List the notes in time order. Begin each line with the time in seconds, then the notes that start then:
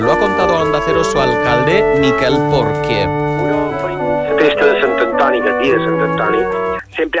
0.00 A#3 D4 F4 D5
0.31 G4
0.57 A3 E4 A4 C#5
0.86 G3
1.13 F#3 D4 D5
1.41 D3
1.70 A3 E5
1.99 C#4
2.26 D3 D4 F#5
3.41 D4
3.70 C#4 E4
3.97 B3 D4 D5
4.26 A3 C#4
4.54 G#3 B3 E5
4.82 A#3 C#4 C#5
5.10 B3 D4 D5
5.39 F#4 B4
5.67 E3 G4 C#5
5.93 C#4
6.22 F#3 F#4 A#4
6.51 E4